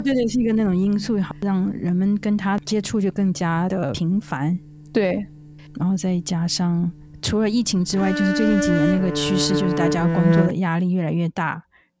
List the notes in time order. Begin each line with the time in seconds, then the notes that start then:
0.00 D3
7.99 D4
8.98 D3
9.99 E3